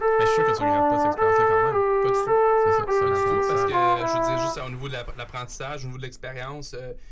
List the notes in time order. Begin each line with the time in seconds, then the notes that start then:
0.00 A4
0.59 D4
1.16 A4
1.71 G4
2.26 A4
2.87 G4
3.72 F4
3.99 E4